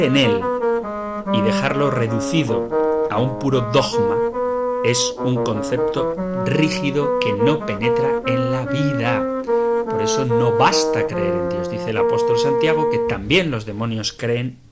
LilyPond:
\new Staff \with { instrumentName = "bassoon" } { \time 4/4 \tempo 4 = 146 gis8 ais8 b8 ais8 gis4 g4 | gis4 cis4 ais,8 dis4 gis,8~ | gis,8 gis4 ais4 b4.~ | b8 b,8 ais,8 cis8 dis8 e8 fis4~ |
fis4 b4 ais8 gis8 ais4 | c'4 cis'4 c'4 ais4 | a4 ais4 dis4 f4~ | f4 ais2. | }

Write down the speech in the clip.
en Él y dejarlo reducido a un puro dogma es un concepto rígido que no penetra en la vida. Por eso no basta creer en Dios. Dice el apóstol Santiago que también los demonios creen